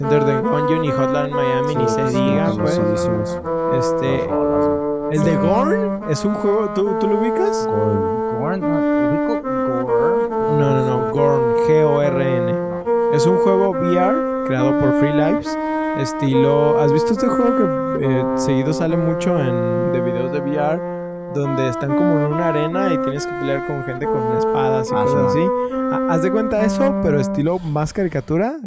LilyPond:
\new Staff \with { instrumentName = "bassoon" } { \time 4/4 \tempo 4 = 70 a8 b8 c'8 b8 a8 g8 f4 | e4 d4 g4 gis4 | a2 d'4 c'8 ais8 | a4 ais4 f4 ais4 |
c'4 d'4 dis'4 ais4 | c'4 c4 f2~ | f4 e'8 d'8 e'8 c'8 f'4 | a4 b4 c'4 g4 | }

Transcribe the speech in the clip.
Enter the Gungeon y Hotline Miami, Sí, ni se pues, diga, no pues. Buenísimos. Las Este. rolas, güey. El Sí. de Gorn es un juego. ¿Tú, ¿tú lo ubicas? Gorn. Gorn, ah, ubico Gore, pero No, no, no. Gorn. G-O-R-N. No. Es un juego VR creado por Free Lives. Estilo. ¿Has visto este juego que eh, seguido sale mucho en de videos de VR? Donde están como en una arena y tienes que pelear con gente con espadas y Ah, cosas sí, así. Ha- Haz de cuenta eso, pero estilo más caricatura.